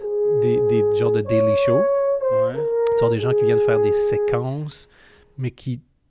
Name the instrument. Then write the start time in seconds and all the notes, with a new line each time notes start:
horn
0.00 G#4
1.25 C#5
2.21 C5
2.54 A#4
3.18 G#4